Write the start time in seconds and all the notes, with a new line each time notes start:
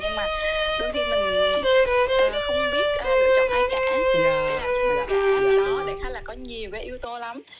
0.00 D#5
0.94 D5
1.63 C5
1.85 B4
2.07 C5
2.32 D5
3.03 C5
3.48 B4
3.68 C5
4.60 B4
5.08 G4